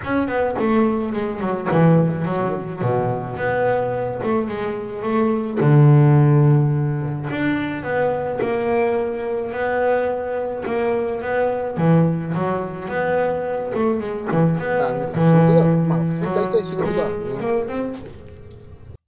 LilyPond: \new Staff \with { instrumentName = "double bass" } { \time 4/4 \tempo 4 = 107 cis'8 b8 a4 gis8 fis8 e4 | fis4 b,4 b4. a8 | gis4 a4 d2~ | d4 d'4 b4 ais4~ |
ais4 b2 ais4 | b4 e4 fis4 b4~ | b8 a8 gis8 e8 b4 e4~ | e4 fis4 gis4 ais8 c'8 | }